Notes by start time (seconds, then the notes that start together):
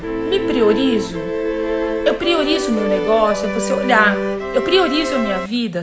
0.00 A2 C4 E4 A4
1.10 A3 E4 A4 C5
2.19 B3 D4 G4 D5
2.74 A4
3.28 G3 G4 B4
4.39 C4 C5 E5